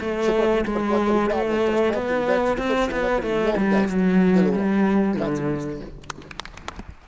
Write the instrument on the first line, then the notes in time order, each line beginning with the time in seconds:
cello
0.00 A3
0.65 G#3
1.30 A3
1.93 B3
2.57 C4
2.91 B3
3.22 A3
3.57 G3
3.88 F#3
4.52 G3
5.15 D3